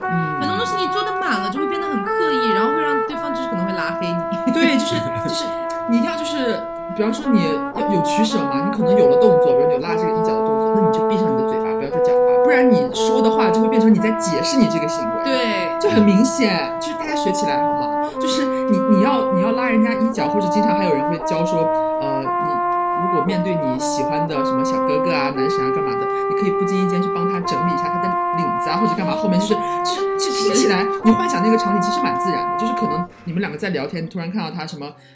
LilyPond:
\new Staff \with { instrumentName = "trombone" } { \time 4/4 \tempo 4 = 58 fis'4. g'8 a'4 e'4~ | e'2. cis'8 d'8 | cis'8 b4 a2 b8~ | b8 a4 e'2~ e'8~ |
e'8 d'4 c'2 d'8~ | d'8 dis'4 f'4 dis'8 d'8 c'8~ | c'8 g'2 f'4. | dis'8 f'8 g'4 f'2 | }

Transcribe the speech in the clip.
嗯，很多东西你做的满了，就会变得很刻意，然后会让对方就是可能会拉黑你。对，就是就是你一定要就是，比方说你要有取舍嘛，你可能有了动作，比如你有拉这个衣角的动作，那你就闭上你的嘴巴，不要再讲话，不然你说的话就会变成你在解释你这个行为。。对，就很明显，就是大家学起来好吗？就是你你要你要拉人家衣角，或者经常还有人会教说，呃，你如果面对你喜欢的什么小哥哥啊、男神啊干嘛的，你可以不经意间去帮他整理一下他的领子啊，或者干嘛，后面就是就是就听起来，你幻想那个场景其实蛮自然的，就是可能你们两个在聊天，突然看到他什么。